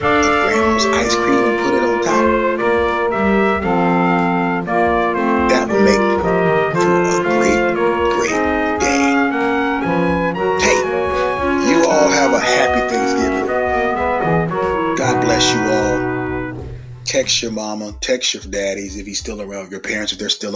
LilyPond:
<<
  \new Staff \with { instrumentName = "trumpet" } { \time 4/4 \tempo 4 = 116 f''4 e''4 d''2 | c''4 d''4 e''4 f''4~ | f''4 d''4 c''4 d''4 | dis''4 c''4 f''4 cis''4 |
dis''4 f''4 fis''4 gis''4 | ais''4 gis''2 fis''4 | dis''4 fis''8 e''8 dis''4 e''8 dis''8 | cis''4 b'2. | }
  \new Staff \with { instrumentName = "saxophone" } { \time 4/4 d''4 cis''4 d''4 ais'4 | c''4 ais'2 a'4~ | a'4 f'2 ais'4~ | ais'4 a'4 c''4 ais'4 |
gis'2 ais'4 b'4 | ais'8 b'8 cis''4. b'8 ais'4 | fis'2. b'8 gis'8 | ais'4 fis'2. | }
  \new Staff \with { instrumentName = "clarinet" } { \time 4/4 a'4. g'8 f'2~ | f'2 g'4 c'4~ | c'4 ais4 c'4 g'8 f'8 | g'4 f'2. |
dis'4 cis'2. | fis'2 f'4 cis'4 | b4 cis'4 b2 | fis'8 e'8 dis'2. | }
  \new Staff \with { instrumentName = "double bass" } { \time 4/4 d'4 a4 ais2 | a4 ais4 g4 f4~ | f4 ais4 a4 g4 | f8 dis8 f4 a4 ais4 |
c'4 cis'4 ais4 f4 | fis8 gis8 ais8 b8 cis'4 fis4 | b4 ais4 b8 ais8 gis8 e8 | fis4 b,2. | }
>>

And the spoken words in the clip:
of grandma's ice cream and put it on top. That would make for a great, great day. Hey, you all have a happy Thanksgiving. God bless you all. Text your mama, text your daddies if he's still around, your parents if they're still